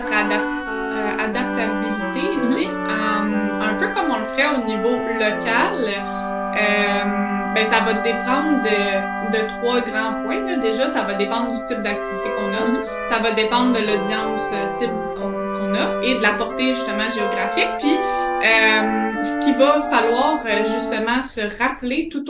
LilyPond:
<<
  \new Staff \with { instrumentName = "flute" } { \time 4/4 \tempo 4 = 91 b'4 fis'4 b'4 cis''4 | d''4 b'4 e''2 | d''1~ | d''2. e''4~ |
e''1~ | e''4 g''2 d''4~ | d''4 e''4 f''4 g''4 | a''8 g''8 f''2 e''4 | }
  \new Staff \with { instrumentName = "oboe" } { \time 4/4 fis'2 g'2 | a'4 g'2 a'4~ | a'4 g'2.~ | g'1~ |
g'2 c''4. d''8 | c''2. b'4~ | b'4 c''2 d''4 | a'2 gis'4 a'4 | }
  \new Staff \with { instrumentName = "clarinet" } { \time 4/4 d'4 cis'4 d'4 e'4 | d'2 c'2~ | c'4 b2.~ | b2. c'4~ |
c'2 g'4 a'8 b'8 | a'4 g'2.~ | g'2 a'4 g'8 f'8 | e'4 d'4 b4 cis'4 | }
  \new Staff \with { instrumentName = "bassoon" } { \time 4/4 b4 a4 g4 fis8 e8 | fis4 g4 c'4 a4 | f4 g2.~ | g2. c'4~ |
c'2~ c'8 b8 a8 gis8 | a8 g8 e8 d8 e8 f8 g4~ | g4 c'4 b8 a8 b4 | cis'4 d'2 a4 | }
>>